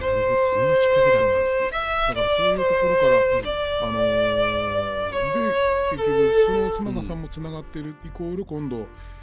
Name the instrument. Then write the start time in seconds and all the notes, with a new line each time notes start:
violin
0.00 C5
1.71 E5
2.14 D5
2.56 C5
3.44 D5
5.12 C#5
5.96 A4